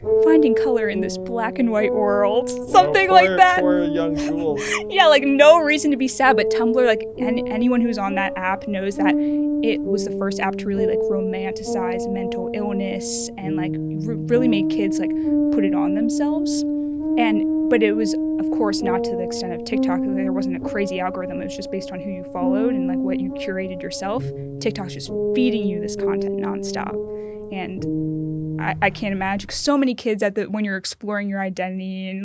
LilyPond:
\new Staff \with { instrumentName = "tuba" } { \time 4/4 \tempo 4 = 67 a4 fis4 b4 cis'4 | d'4 gis2 a4 | b4 cis'4 d'4 g4 | a4 ais2 dis4 |
dis'4 d'2 dis'4~ | dis'4 ais4 c'4 cis'4~ | cis'4 c'4 cis'4 cis4 | gis4 g4 gis4 dis4 | }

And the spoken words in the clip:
finding color in this black and white world, oh, something Oh, like that. Poor young Jules. yeah, like no reason to be sad, but Tumblr, like any, anyone who's on that app knows that it was the first app to really like romanticize mental illness and like re- really made kids like put it on themselves. And but it was of course not to the extent of TikTok. There wasn't a crazy algorithm. It was just based on who you followed and like what you curated yourself. TikTok's just feeding you this content nonstop. And I, I can't imagine so many kids at the when you're exploring your identity and